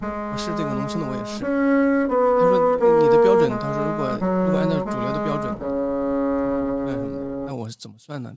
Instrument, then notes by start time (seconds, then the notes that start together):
bassoon
0.01 G#3
1.40 C#4
2.08 B3
2.79 A#3
3.48 G#3
4.20 F#3
4.85 G#3
5.59 C#3